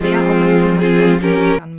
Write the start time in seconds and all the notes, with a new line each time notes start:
0.00 F3 G#3 C4 F4
0.78 C4 F4 G#4
1.21 C#4 G4 A#4